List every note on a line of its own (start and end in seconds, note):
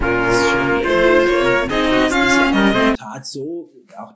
0.00 0.41 A#2
0.00 0.82 C#4
0.00 0.83 F4
0.00 0.86 A#4
0.41 0.83 A#3
0.82 1.26 A3
0.82 1.67 F4
0.82 1.44 C5
0.82 1.26 C5
1.26 1.69 A#3
1.26 1.68 C#5
1.44 1.66 A#4
1.69 2.11 C4
1.69 2.11 D#4
1.69 1.90 G#4
1.69 2.11 D#5
1.91 2.10 F#4
2.10 2.74 C#4
2.10 2.53 C#4
2.10 2.52 F4
2.10 2.52 F5
2.52 2.73 G3
2.52 2.74 A#4
2.52 2.94 D#5
2.73 2.94 A3
2.73 2.95 C4
2.73 2.95 C5